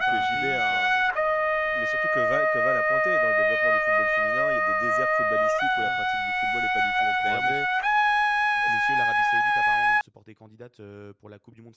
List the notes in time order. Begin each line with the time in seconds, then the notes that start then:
0.00 F#5
1.15 D#5
5.59 F#5
7.82 G#5